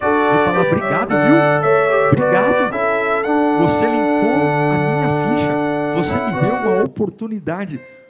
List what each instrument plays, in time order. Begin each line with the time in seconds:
0.00 tuba D4, trombone F#4, horn A4, trumpet D5
0.53 tuba G3, trombone G4, horn B4
0.80 horn C#5, trumpet E5
1.08 tuba D3, trombone A4, horn D5, trumpet F#5
1.61 tuba A3, horn C#5, trumpet E5
1.89 trombone G4
2.15 tuba B3, trombone F#4, horn B4, trumpet D5
2.70 tuba C#4, trombone E4, horn A4, trumpet E5
3.23 trombone D4, tuba D4, trumpet F#5
4.33 tuba D3
5.27 tuba D4
6.07 tuba C#4, trombone E4
6.33 tuba B3, trombone F#4, horn D5
6.62 tuba A3, horn C#5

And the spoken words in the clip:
de falar: obrigado, viu? Obrigado, você limpou a minha ficha, você me deu uma oportunidade.